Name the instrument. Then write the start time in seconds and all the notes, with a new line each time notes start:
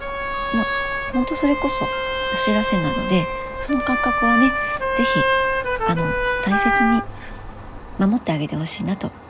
oboe
0.00 C#5
1.12 C5
3.68 D5
4.80 C5
5.64 B4
5.79 A4
5.95 B4
6.50 G4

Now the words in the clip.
まあ本当それこそお知らせなのでその感覚はね是非あの大切に守ってあげてほしいなと